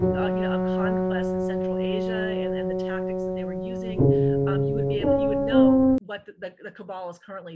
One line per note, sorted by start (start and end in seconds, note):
0.00 3.97 F#3
3.98 4.98 C#3
5.02 5.51 C#4
5.51 5.98 C4